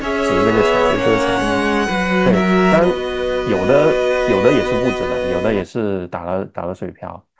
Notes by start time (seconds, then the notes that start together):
0.00 C#4 G#4 C#5 E5
0.50 B3
0.93 A#3 C#4 F#5
1.40 G#3
1.86 F#3 F#4 B4
2.33 A#4 E5
2.81 B3 B4 D#5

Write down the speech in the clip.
值这个钱，值这个钱呀。对，当然有的有的也是不值的，有的也是打了打了水漂。